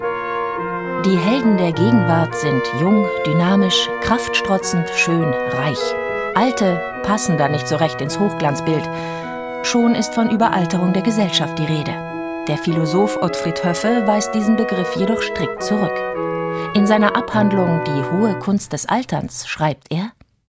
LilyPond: <<
  \new Staff \with { instrumentName = "trumpet" } { \time 4/4 \tempo 4 = 104 cis''4 c''2 ais'4 | d''4 f''4 d''2 | cis''4 dis''4 e''4 fis''8 e''8 | dis''2 gis''2 |
fis''2 gis''2~ | gis''2 fis''4 e''4~ | e''4 dis''4 e''4 dis''4 | cis''2 b'2 | }
  \new Staff \with { instrumentName = "horn" } { \time 4/4 ais'2 a'4 f'4 | ais'4 c''4 ais'2~ | ais'4 b'2 cis''4 | b'1~ |
b'1~ | b'2 c''4 cis''4~ | cis''4 b'4. ais'8 b'4~ | b'4 ais'4 fis'2 | }
  \new Staff \with { instrumentName = "trombone" } { \time 4/4 f'4. c'8 f'8 dis'8 d'4 | f'1 | fis'2 gis'4 fis'4~ | fis'2 e'2~ |
e'4 dis'4 e'2~ | e'2 fis'4 gis'4 | fis'2 e'4 fis'4 | gis'4 fis'8 e'8 d'2 | }
  \new Staff \with { instrumentName = "tuba" } { \time 4/4 ais4 f2 ais,4 | ais4 a4 ais2 | fis4 b4 ais8 gis8 ais4 | b4 b,4 e2 |
b2 e2~ | e4 e'4 dis'4 cis'4 | ais4 b8 ais8 gis4 fis4 | e4 fis4 b,2 | }
>>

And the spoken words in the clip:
Die Helden der Gegenwart sind jung, dynamisch, kraftstrotzend, schön, reich. Alte passen da nicht so recht ins Hochglanzbild. Schon ist von Überalterung der Gesellschaft die Rede. Der Philosoph Ottfried Höffe weist diesen Begriff jedoch strikt zurück. In seiner Abhandlung Die hohe Kunst des Alterns schreibt er